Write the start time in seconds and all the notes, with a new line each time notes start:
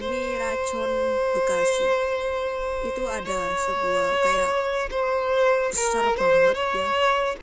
0.00 C5
3.25 C#5
4.90 C5
5.76 A#4
6.16 C5
6.54 C#5